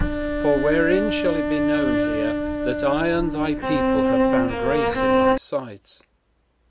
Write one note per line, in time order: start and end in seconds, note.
0.00 3.58 D4
3.61 4.49 C4
4.49 4.94 A#3
4.94 5.38 C4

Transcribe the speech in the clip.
For wherein shall it be known here that I and thy people have found grace in thy sight?